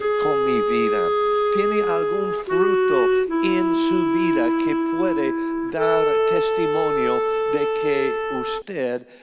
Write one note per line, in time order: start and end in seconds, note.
0.00 2.45 G#4
2.47 3.27 F#4
3.27 5.73 E4
5.76 8.62 A4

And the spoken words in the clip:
con mi vida? tiene algún fruto en su vida que puede dar testimonio de que usted